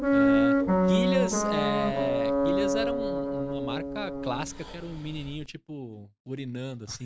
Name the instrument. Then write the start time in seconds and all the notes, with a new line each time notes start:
bassoon
0.00 C#4
0.67 F#3
1.30 G#3
1.92 C#3